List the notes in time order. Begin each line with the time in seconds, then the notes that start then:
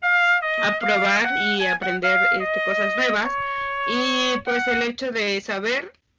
0.01 F5
0.41 D#5
0.80 F5
1.22 F#5
1.58 G#5
1.81 F#5
2.02 F5
2.39 D#5
3.23 C#5
4.45 F#5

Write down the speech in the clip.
a probar y aprender este, cosas nuevas y pues el hecho de saber